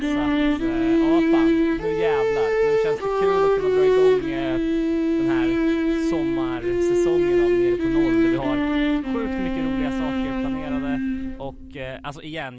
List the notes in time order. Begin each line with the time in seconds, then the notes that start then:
0.00 D4
0.59 E4
1.79 A4
3.00 G4
3.59 F#4
4.21 E4
6.61 F4
7.78 E4
8.43 D4
9.02 C4